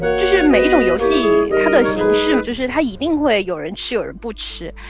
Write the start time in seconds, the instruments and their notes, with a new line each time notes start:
0.00 tuba A#3, horn F#4, clarinet C#5, trumpet F#5
0.49 tuba B3, clarinet B4, trumpet D#5
0.98 tuba A#3, horn E4, clarinet G4, trumpet C#5
1.20 tuba G#3, clarinet G#4
1.48 tuba G3, horn D#4, clarinet A#4, trumpet D#5
1.83 trumpet C#5
1.94 clarinet G#4, trumpet B4
2.01 tuba G#3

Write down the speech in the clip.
就是每一种游戏，它的形式就是它一定会有人吃，有人不吃。